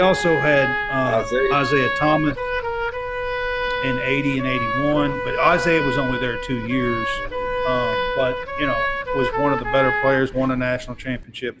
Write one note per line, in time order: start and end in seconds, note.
0.00 1.17 G#4
1.18 2.34 C#5
2.36 2.62 B4
2.62 2.91 A#4
2.92 4.37 B4
4.37 4.95 C#5
4.95 6.69 B4
6.69 7.27 C#5
7.31 8.46 B4
8.46 9.05 C#5
9.06 9.32 B4
9.32 9.61 A4
9.64 10.22 G#4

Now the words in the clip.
also had uh, Isiah. Isiah. Thomas in eighty and eighty one, but Isiah was only there two years. Mhm. Um, but you know was one of the better players, won a national championship